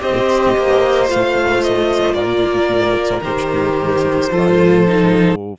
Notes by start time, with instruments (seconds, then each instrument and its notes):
0.00 cello C4, viola G4, violin C5 D#5
0.56 cello A#3
1.07 cello A3, viola F4, violin F5
1.62 violin D#5
2.13 cello A#3, violin A#4 D5
3.21 cello D#3, viola G4, violin C5
4.31 cello F3, viola F4, violin A4
4.87 viola D#4